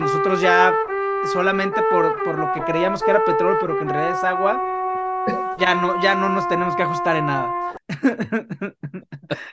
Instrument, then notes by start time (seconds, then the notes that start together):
trombone
0.00 G4
0.42 A4
0.88 G4
1.72 A4
2.17 G4
2.37 F#4
2.60 E4
3.00 A4
3.68 G4
3.86 F#4
5.58 F4